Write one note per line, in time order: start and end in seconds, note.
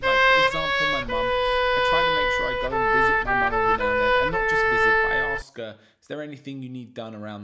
0.02 0.50 C5
0.50 1.04 C#5
1.08 2.70 B4
2.71 3.25 A4
3.26 3.50 G4
3.50 3.77 A4
3.79 4.31 B4
4.31 5.40 A4